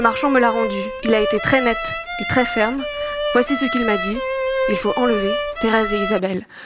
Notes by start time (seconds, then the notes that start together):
0.01 C5
1.03 D5
1.37 E5
2.05 F5
2.79 D5
3.46 E5
4.13 C5
4.84 D5
5.55 E5